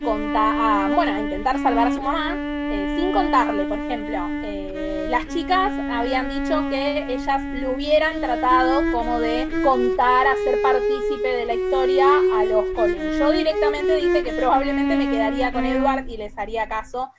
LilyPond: \new Staff \with { instrumentName = "viola" } { \time 4/4 \tempo 4 = 120 d'2. cis'4 | d'1~ | d'4. dis'4 cis'4.~ | cis'1 |
dis'4 e'4 dis'4 e'8 fis'8 | gis'2. fis'4~ | fis'4. f'8 dis'4 gis'8 fis'8 | f'8 dis'8 cis'2 c'4 | }